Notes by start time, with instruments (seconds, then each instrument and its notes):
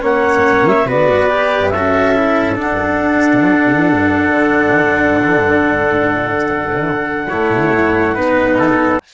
0.00 bassoon A#3, cello C#4, trumpet C#5, clarinet F#5
0.67 clarinet E5
0.86 bassoon B3, cello F#4, trumpet B4, clarinet D5
1.29 cello G4
1.69 bassoon C#4, trumpet A4, clarinet E5
1.75 cello F#4
2.15 cello E4
2.55 cello D4, bassoon D4, clarinet F#5
4.30 bassoon D3
7.28 bassoon A3, cello E4, trumpet C#5
8.14 bassoon B3, cello D#4, trumpet B4
8.58 trumpet A4